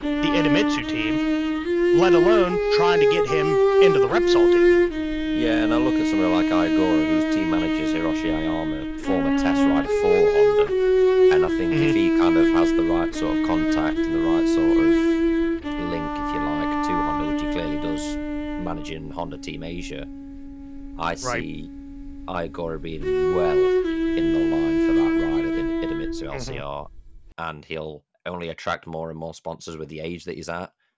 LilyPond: \new Staff \with { instrumentName = "viola" } { \time 4/4 \tempo 4 = 73 d'4 dis'4 f'4 gis'4 | g'4 f'4 dis'2~ | dis'2. cis'4 | gis'4 fis'4 e'2 |
dis'4 e'2 d'4~ | d'2. cis'4~ | cis'1 | fis'4 e'2. | }